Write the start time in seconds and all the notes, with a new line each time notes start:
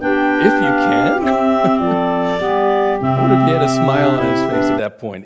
0.00 B3 D4 G4 G5
0.61 F5
1.18 C4 E5
1.24 C4
1.79 F3 A4 D5
2.40 G3 B3 G4
3.00 C3 C4 E5
3.92 D4
4.18 C4 E4
4.50 B3 D4